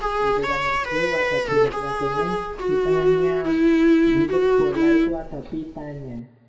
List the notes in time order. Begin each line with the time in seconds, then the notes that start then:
0.00 G#4
0.43 C#5
0.85 B4
1.47 A4
1.71 G#4
2.58 F#4
3.45 E4
4.28 F#4
4.75 E4